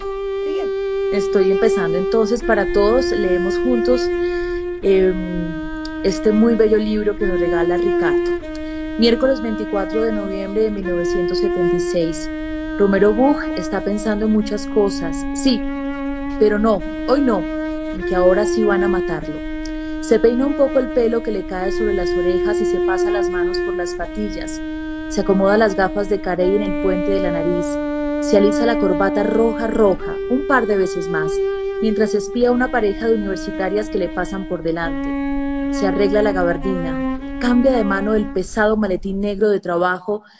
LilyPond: \new Staff \with { instrumentName = "viola" } { \time 4/4 \tempo 4 = 50 g'2 f'2 | dis'2 f'4 dis'4~ | dis'4 f'4 dis'2 | cis'2 dis'4 f'4 |
dis'2 f'2 | dis'2 d'2~ | d'4 g'2 dis'4~ | dis'4 cis'4. c'8 cis'4 | }